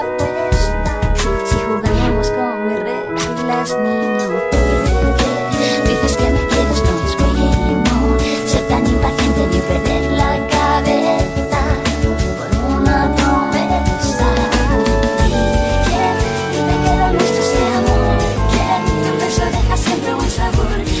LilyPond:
<<
  \new Staff \with { instrumentName = "trumpet" } { \time 4/4 \tempo 4 = 98 b'2 cis''4 b'4~ | b'4. cis''8 dis''4 e''4 | fis''8 e''8 dis''4 e''4 cis''4 | fis''4 e''2.~ |
e''1~ | e''4 fis''2 gis''4 | a''4 g''4 a''8 g''8 fis''4 | e''4 d''4 c''2 | }
  \new Staff \with { instrumentName = "horn" } { \time 4/4 fis'4 gis'4 ais'4 gis'4~ | gis'4. ais'8 b'2 | cis''4 b'2 a'4~ | a'1~ |
a'1~ | a'2. b'4 | cis''4 d''4 a'2~ | a'4 e'2. | }
  \new Staff \with { instrumentName = "trombone" } { \time 4/4 dis'2 e'4 dis'4~ | dis'4 e'4 fis'4 gis'4 | fis'2 e'2 | d'4 cis'2.~ |
cis'1~ | cis'4 d'2. | e'4 d'4 e'4 d'4 | b2 a2 | }
  \new Staff \with { instrumentName = "tuba" } { \time 4/4 b4 gis4 g4 gis4~ | gis8 fis8 e4 b4 ais8 gis8 | ais4 b8 a8 gis4 a8 g8 | fis8 d8 a2.~ |
a1~ | a4 d'4 cis'4 b4 | a4 b4 cis'4 d'4 | a4 gis4 a2 | }
>>